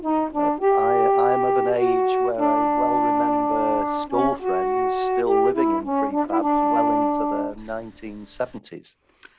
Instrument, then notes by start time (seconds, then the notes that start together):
saxophone
0.00 D#4
0.31 D4
0.58 G4
1.73 F#4
2.34 D4
4.07 C#4
4.39 F#4
5.23 G4
5.52 E4
5.82 C#4
6.11 D4
6.29 E4
6.40 D4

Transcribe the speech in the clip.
uh, I, I am of an age where I well remember school friends still living in prefabs well into the 1970s.